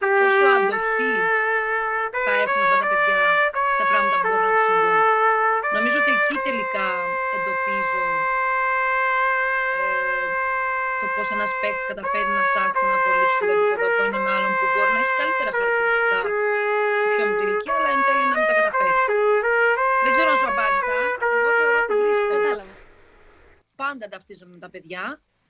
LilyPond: \new Staff \with { instrumentName = "trumpet" } { \time 4/4 \tempo 4 = 85 g'4 a'2 b'8 cis''8 | d''4 cis''4 a'2 | d''4 c''2.~ | c''1~ |
c''4 cis''4 c''4 gis'8 ais'8 | c''2 ais'4 gis'4~ | gis'4 cis''4 dis''8 c''8 gis'8 ais'8 | c''4 cis''8 b'8 ais'4 gis'4 | }